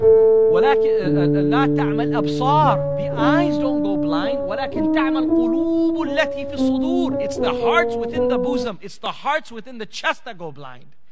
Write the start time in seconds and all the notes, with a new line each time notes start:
0.00 A3
1.03 D3
2.63 C#4
3.17 D4
4.19 C#4
4.75 D#4
5.28 E4
6.04 C#4
6.57 C4
7.10 C#4
7.38 B3
7.60 A#3
8.14 B3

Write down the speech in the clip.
ولكن لا تعمل أبصار The eyes don't go blind ولكن تعمل قلوب التي في الصدور It's the hearts within the bosom It's the hearts within the chest that go blind